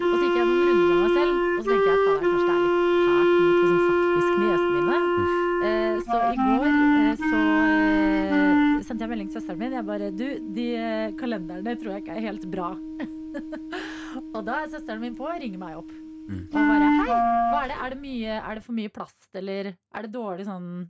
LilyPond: \new Staff \with { instrumentName = "clarinet" } { \time 4/4 \tempo 4 = 109 f'2. g'4 | f'1~ | f'2. ais8 c'8 | d'4 dis'2 d'4 |
dis'1~ | dis'1~ | dis'1~ | dis'2 d'4 ais4 | }